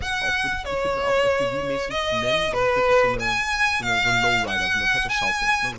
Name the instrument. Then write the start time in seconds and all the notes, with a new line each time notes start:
violin
0.01 F#5
0.64 C#5
1.90 D#5
2.53 B4
3.19 G#5
3.82 F5
4.47 F#5
5.09 G#5